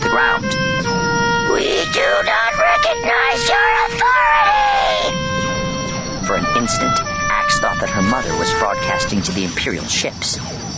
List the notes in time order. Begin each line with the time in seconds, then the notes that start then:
0.00 A#4
0.42 C5
0.83 A#4
1.63 D#5
2.48 D5
2.87 A#4
4.13 D5
4.53 C5
6.22 E5
6.41 D5
6.64 E5
7.04 D5
7.84 C#5
8.29 A4
8.68 C5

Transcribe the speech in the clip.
the ground. We do not recognize your authority! For an instant, Ax thought that her mother was broadcasting to the Imperial ships.